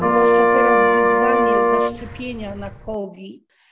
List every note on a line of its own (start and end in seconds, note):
0.00 1.94 A#3
0.00 1.94 F4
0.00 1.95 A#4
0.00 1.94 D5